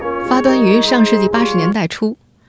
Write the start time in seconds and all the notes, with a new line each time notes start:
0.00 A#3 C#4 F4 C#5
0.24 G#3
0.44 G3 D#4 A#4
0.83 G#3 G#4 C5
1.31 G3 F4 C#5
1.54 F3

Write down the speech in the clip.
发端于上世纪八十年代初，